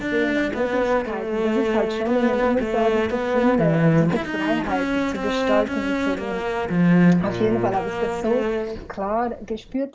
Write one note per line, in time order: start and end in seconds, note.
0.00 0.51 D4
0.54 1.05 B3
1.05 2.06 A3
2.06 2.57 B3
2.59 3.10 A3
3.10 3.58 B3
3.58 4.10 E3
4.16 4.25 E4
4.25 4.63 D#4
4.66 5.15 C#4
5.15 5.66 C4
5.67 6.17 C#4
6.17 6.69 A#3
6.69 7.20 F3
7.21 7.72 A#2
7.74 8.23 A#3
8.23 8.74 A3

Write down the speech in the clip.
sehen an Möglichkeiten. Das ist halt schon in den USA diese Fülle, diese Freiheit zu gestalten und zu leben. Auf jeden Fall habe ich das so klar gespürt